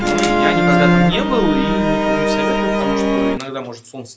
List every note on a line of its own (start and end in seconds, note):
0.00 0.55 G#3
0.00 1.12 D4
0.00 1.11 F4
0.00 1.10 F5
0.55 1.12 F3
1.10 3.37 G3
1.10 2.82 D#4
1.10 3.37 A#4
1.10 3.37 D#5
2.84 3.37 C#4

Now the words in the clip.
Но я никогда там не был и никому не советую, потому что иногда может солнце